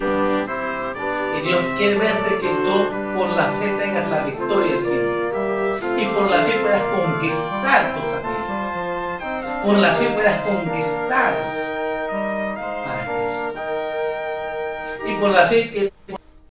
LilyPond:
<<
  \new Staff \with { instrumentName = "trumpet" } { \time 4/4 \tempo 4 = 124 g'4 c''4 d''4 e''4 | d''4 c''4 b'2~ | b'4 c''4 d''4 e''4 | f''2. g''4~ |
g''4 a''2 g''8 f''8 | dis''8 f''2~ f''8 g''4~ | g''4 dis''4 f''2 | g''2. ais''4 | }
  \new Staff \with { instrumentName = "viola" } { \time 4/4 d'4 g'2. | a'4 fis'4 g'2~ | g'4 f'2 g'4 | f'8 g'8 a'4 d''2 |
c''1 | g'4 c''4 ais'2~ | ais'2 c''4 ais'4~ | ais'1 | }
  \new Staff \with { instrumentName = "trombone" } { \time 4/4 b4 e'4 d'4 c'4 | a4 d'2.~ | d'4 c'4 ais2 | c'4 f'2. |
e'4 f'2 dis'8 d'8 | dis'2 d'4 dis'4~ | dis'2. d'4 | dis'2. g'4 | }
  \new Staff \with { instrumentName = "bassoon" } { \time 4/4 g4 c'4 b4 c'4 | fis4 d4 g2~ | g4 a4 ais4 g4 | a4 d'8 c'8 ais8 a8 ais8 g8 |
c'8 ais8 a8 g8 f4 c'4~ | c'8 ais8 gis4 ais4 dis4~ | dis4 g4 gis4 ais4 | dis2. dis'4 | }
>>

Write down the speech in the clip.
Y Dios quiere verte que tú por la fe tengas la victoria siempre. Y por la fe puedas conquistar tu familia. Por la fe puedas conquistar para Cristo. Y por la fe que